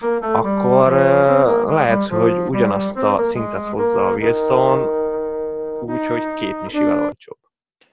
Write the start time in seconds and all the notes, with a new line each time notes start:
0.01 A#3
0.21 A3
0.43 G3
0.85 F3
1.26 C4
1.46 A#3
1.66 G#3
1.87 G3
2.09 F3
2.52 G3
2.95 C4
3.16 A#3
3.34 G#3
3.76 A#3
4.19 D#3
5.86 D#4
6.73 D4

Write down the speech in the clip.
akkor lehet, hogy ugyanazt a szintet hozza a Wilson, úgy, hogy két misivel olcsóbb.